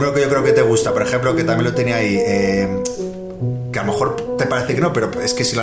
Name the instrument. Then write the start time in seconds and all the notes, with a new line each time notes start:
tuba
0.00 C#4
0.42 A3
0.85 B3
1.28 E3
1.73 B3
2.13 A#3
2.56 B3
2.96 F#3
3.39 B2
3.84 G#3
4.05 A#3
4.25 B3
4.69 F#3
5.11 B3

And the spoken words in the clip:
único que yo creo que te gusta, por ejemplo, que también lo tenía ahí, eh, que a lo mejor te parece que no, pero es que si lo